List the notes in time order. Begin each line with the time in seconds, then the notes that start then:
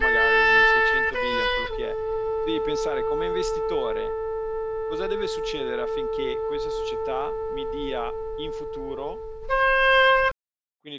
0.00 A4
1.13 B4
1.70 A4
9.49 C5